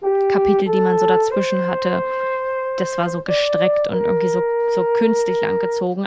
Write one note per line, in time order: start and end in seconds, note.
0.02 0.66 G4
0.66 1.30 A4
1.30 3.26 C5
3.26 3.91 D5
3.91 5.87 A#4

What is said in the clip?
Kapitel, die man so dazwischen hatte, das war so gestreckt und irgendwie so, so künstlich lang gezogen.